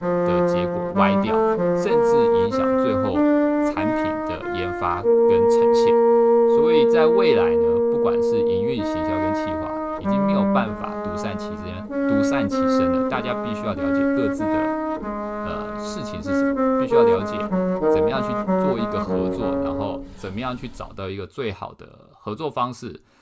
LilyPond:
\new Staff \with { instrumentName = "bassoon" } { \time 4/4 \tempo 4 = 96 f4. g8 a8 f8 ais4 | c'4 d'4 dis'4 f'4 | ais1~ | ais2 dis'2 |
g4 gis2 cis'4 | c'4 gis4 cis'4 dis'4 | gis2 cis'8 c'8 ais8 gis8 | fis8 dis8 gis8 fis8 gis8 fis,8 cis4 | }